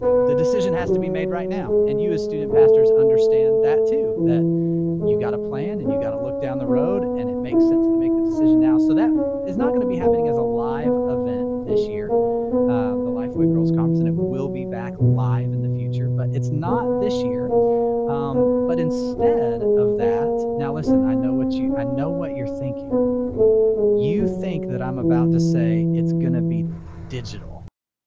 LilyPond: \new Staff \with { instrumentName = "tuba" } { \time 4/4 \tempo 4 = 72 b4 fis4 gis4 a4~ | a4 e4 gis4 cis'4 | b4 e'4 dis'4 cis'8 b8 | ais4 b4 gis8 ais8 b4 |
e4 fis4 b,2 | b4 ais4 b4 ais8 gis8 | ais4 c'4 cis'4. b8 | a8 gis8 fis4 e2 | }